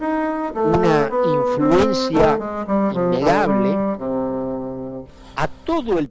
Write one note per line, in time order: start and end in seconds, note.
0.00 0.53 D#4
0.54 1.07 A3
1.09 1.59 B3
1.59 2.12 C4
2.13 2.38 A3
2.38 2.65 G#3
2.67 2.93 G3
2.93 3.19 F3
3.20 3.45 D3
3.45 3.98 G3
3.98 5.04 C3